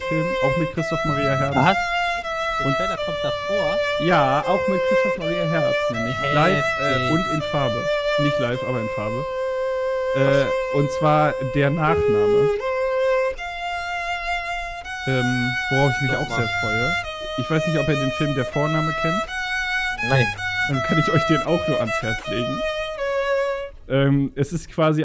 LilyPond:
\new Staff \with { instrumentName = "violin" } { \time 4/4 \tempo 4 = 81 c''4 e''4 f''4 e''4 | d''2 c''4 d''4 | e''2 d''4. c''8~ | c''1 |
gis'4 c''4 f''2 | fis''2 f''4 dis''4~ | dis''4 e''4 fis''4 gis''8 fis''8 | e''4 dis''8 e''16 fis''16 dis''4 cis''4 | }